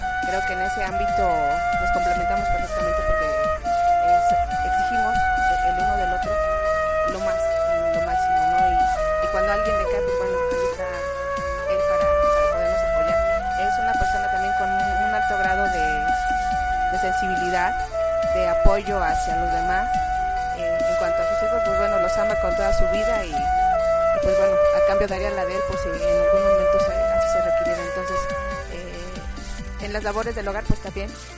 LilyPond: \new Staff \with { instrumentName = "flute" } { \time 4/4 \tempo 4 = 67 fis''4 f''2 dis''4 | f''4 fis''2 dis''4 | e''4 fis''4 dis''4 b'4 | cis''4 d''4 e''4 fis''4~ |
fis''1 | e''4 fis''2 e''4~ | e''2 fis''8 e''8 d''4 | cis''4 d''4 e''4 cis''4 | }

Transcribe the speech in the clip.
Creo que en ese ámbito nos complementamos perfectamente porque exigimos el uno del otro lo más, lo máximo, ¿no? Y, cuando alguien decae, pues bueno, ahí está él para, para podernos apoyar. Es una persona también con un, alto grado de, de sensibilidad, de apoyo hacia los demás. Eh, en cuanto a sus hijos, pues bueno, los ama con toda su vida y, y pues bueno, a cambio daría la de él por si en algún momento así se requiriera. Entonces, eh, en las labores del hogar, pues también